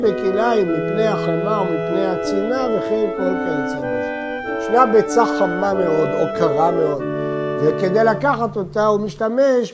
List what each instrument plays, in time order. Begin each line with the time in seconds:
0.00 tuba B3, horn F#4, clarinet B4 D#5
0.62 tuba E3, horn G#4, clarinet E5
1.89 tuba E4
2.23 tuba D4
2.53 tuba C#4, horn E4, clarinet A4
3.16 tuba C4, horn D4, clarinet F#5
3.78 tuba B3, clarinet B4 G5
4.43 tuba C#4, horn E4, clarinet A4
5.05 tuba D4, horn D4, clarinet F#5
5.69 tuba G3, clarinet B4 E5
6.32 tuba A3, horn C#4, clarinet A4
6.63 clarinet G4
6.96 tuba D3, horn A3, clarinet F#4 D5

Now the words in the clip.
בכלאיים מפני החמה ומפני הצינה וכן כל כיוצא בזה. ישנה ביצה חמה מאוד או קרה מאוד, וכדי לקחת אותה הוא משתמש